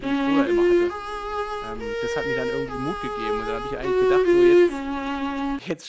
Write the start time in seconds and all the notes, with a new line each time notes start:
0.02 C#4
0.46 F4
0.89 G#4
1.80 A#4
2.68 G#4
3.83 F#4
4.25 F4
4.69 C#4